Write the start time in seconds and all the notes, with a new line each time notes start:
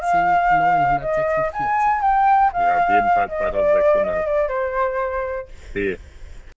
0.00 F5
1.01 D#5
1.52 G#5
2.01 G5
2.52 F5
3.27 D#5
3.53 D5
4.03 D#5
4.26 D5
4.48 C5